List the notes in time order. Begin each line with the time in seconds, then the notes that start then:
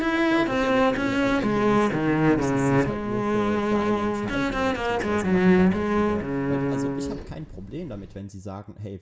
0.00 E4
0.47 C4
0.96 C#4
1.42 G#3
1.92 D#3
2.38 C#3
2.85 G#3
4.29 C#4
4.53 C4
4.75 A#3
5.02 G#3
5.24 F#3
5.73 G#3
6.21 C#3